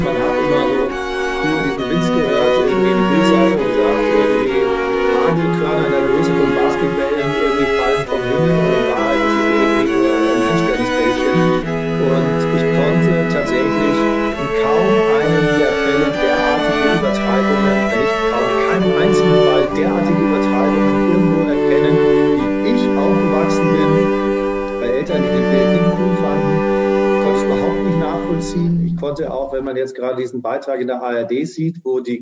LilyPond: <<
  \new Staff \with { instrumentName = "violin" } { \time 4/4 \tempo 4 = 67 b'4 fis''4 dis''4 cis''4 | b'4 ais'4 gis'2 | e''4 dis''4 e''4 fis''4~ | fis''4 e''2.~ |
e''4 fis''4 g''8 fis''8 e''4~ | e''4 d''4 b'2 | a'4 b'2. | d''4 b'2. | }
  \new Staff \with { instrumentName = "violin" } { \time 4/4 fis'2~ fis'8 b'8 ais'4 | gis'4 fis'4 f'2 | gis'4 b'2 cis''4 | b'8 fis'8 gis'2 b'4 |
cis''4 d''2. | cis''4 a'4 d'2~ | d'1 | a'4 g'2. | }
  \new Staff \with { instrumentName = "viola" } { \time 4/4 dis'4 cis'4 b8 fis'4 e'8 | dis'4 cis'2.~ | cis'4 fis'4 e'2 | dis'4 b2 e'4 |
a'2 d'4 b'4 | a'8 g'8 fis'4 g'2 | fis'4 g'2. | d'1 | }
  \new Staff \with { instrumentName = "cello" } { \time 4/4 b4 ais4 b4 fis4 | gis4 ais8 b8 cis'2~ | cis'4 b8 a8 gis4 a4 | b4 e2 gis4 |
a4 d'8 cis'8 b8 a8 g4 | a4 d4 g2 | d4 g2. | fis4 g2. | }
>>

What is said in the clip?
Man hat immer so früher diesen Witz gehört, irgendwie die Bildzeitung sagt irgendwie, Hagelkörner in der Größe von Basketballen irgendwie fallen vom Himmel und in Wahrheit ist es irgendwie nur ein Tischtennisbällchen. Und ich konnte tatsächlich in kaum einem der Fälle derartige Übertreibungen, nicht in kaum, in keinem einzigen Fall derartige Übertreibungen irgendwo erkennen, wie ich aufgewachsen bin, bei Eltern, die die Bild nicht cool fanden, konnte ich überhaupt nicht nachvollziehen. Ich konnte auch, wenn man jetzt gerade diesen Beitrag in der ARD sieht, wo die